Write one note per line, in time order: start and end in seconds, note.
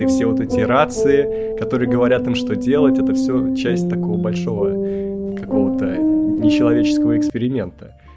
0.00 0.45 C4
0.50 0.94 B3
0.94 1.85 A3
1.85 2.76 B3
2.76 3.66 C4
3.66 4.56 F3
4.56 5.47 G3
5.50 5.93 C4
5.93 6.38 D#4
6.40 7.30 D4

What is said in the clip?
и все вот эти рации, которые говорят им, что делать, это все часть такого большого какого-то нечеловеческого эксперимента.